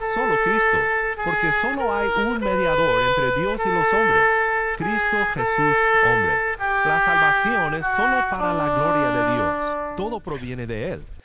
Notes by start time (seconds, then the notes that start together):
0.00 A4
1.16 G#4
1.79 A#4
2.41 B4
3.58 A4
4.80 G#4
5.36 A4
6.59 G4
7.81 F#4
8.37 D4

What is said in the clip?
solo Cristo, porque solo hay un mediador entre Dios y los hombres, Cristo Jesús hombre. La salvación es solo para la gloria de Dios. Todo proviene de Él.